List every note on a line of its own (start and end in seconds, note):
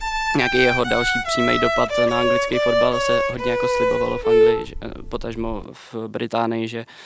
0.00 0.38 A5
0.38 0.80 G5
0.84 1.25 F#5
1.25 1.88 E5
1.89 2.08 D5
2.08 2.50 C#5
2.52 2.92 D5
2.92 3.34 C#5
3.38 4.22 B4
4.22 4.64 A4